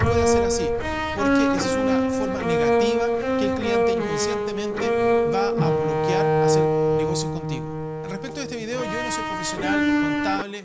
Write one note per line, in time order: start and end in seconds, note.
0.00 0.80 A#3
0.80 1.18 D#4
1.18 1.58 C#4
1.60 2.40 C4
2.41 3.21 A#3
3.21 3.61 C4
3.61 3.99 A#3
3.99 4.79 G#3
4.80 5.58 A#3
5.58 8.78 D#3
8.78 9.58 D#4
9.60 10.40 D4